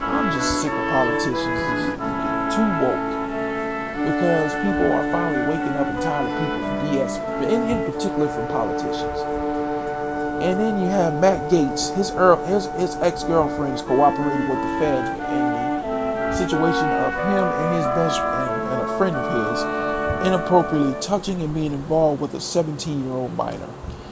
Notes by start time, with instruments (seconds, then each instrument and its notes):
0.00 bassoon A2, clarinet C#4, oboe E4, flute C#5
0.31 bassoon B2, clarinet D4
0.64 bassoon C#3, clarinet E4, oboe A4
1.00 bassoon D3
1.30 bassoon E3, oboe G#4, flute B4
1.64 clarinet D4
1.96 bassoon A2, clarinet C#4, oboe E4, flute A4
3.27 bassoon A3, oboe A4, flute E5
3.93 clarinet D4, bassoon D4, flute F#5
4.62 bassoon D3
5.28 bassoon D4
5.57 bassoon C#4
5.93 bassoon B3, oboe B4
6.28 bassoon A3
6.59 bassoon G3, flute E5
7.21 bassoon A3, clarinet C#4, oboe A4
7.89 bassoon D3, clarinet D4, flute F#5
13.18 bassoon D4
13.84 bassoon C#4, clarinet E4, flute A5
14.17 clarinet D4
14.50 clarinet E4
14.83 flute G5
15.15 clarinet D4, bassoon D4, flute F#5
15.81 bassoon A3, clarinet C4, flute E5
16.14 clarinet C#4, oboe G4
16.47 bassoon A#3, oboe F#4, flute F#5
17.12 bassoon B3, clarinet B3, flute D5
17.79 bassoon G#3, oboe E4
18.45 bassoon A3, clarinet A3, flute C#5
19.11 bassoon D3, oboe F#4, flute D5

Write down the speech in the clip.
I'm just sick of politicians too woke because people are finally waking up and tired of people's BS, in, in particular from politicians. And then you have Matt Gaetz, his Earl, his, his ex girlfriend is cooperating with the feds in the situation of him and his best and, and a friend of his inappropriately touching and being involved with a 17 year old minor.